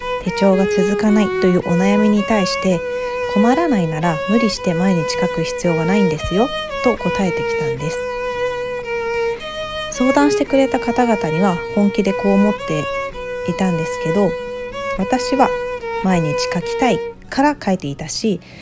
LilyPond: \new Staff \with { instrumentName = "violin" } { \time 4/4 \tempo 4 = 112 b'8 ais'8 gis'4 fis'4 b'4 | cis''4 b'2~ b'8 cis''8~ | cis''8 b'2 ais'4 dis''8~ | dis''8 cis''8 b'8 ais'4 b'4.~ |
b'8 ais'4 dis''4 cis''8 gis'8 ais'8~ | ais'2~ ais'8 b'4 cis''8~ | cis''8 b'2. cis''8 | b'4. ais'8 b'4 ais'4 | }